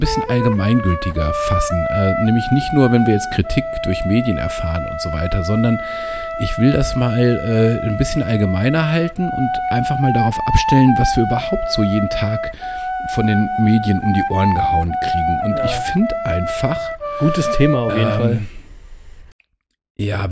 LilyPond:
\new Staff \with { instrumentName = "flute" } { \time 4/4 \tempo 4 = 105 a'8 b'8 cis''4 d''4 e''4 | fis''2 e''2~ | e''1~ | e''1 |
fis''4. g''8 a''4 g''8 fis''8 | e''2 fis''2~ | fis''8 g''8 a''8 g''8 fis''4 e''8 fis''16 g''16 | e''4.~ e''16 d''2~ d''16 | }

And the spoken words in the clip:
bisschen allgemeingültiger fassen. Äh, nämlich nicht nur, wenn wir jetzt Kritik durch Medien erfahren und so weiter, sondern ich will das mal äh, ein bisschen allgemeiner halten und einfach mal darauf abstellen, was wir überhaupt so jeden Tag von den Medien um die Ohren gehauen kriegen. Und Ja. ich finde einfach, Gutes Thema auf jeden Ähm, Fall. Ja,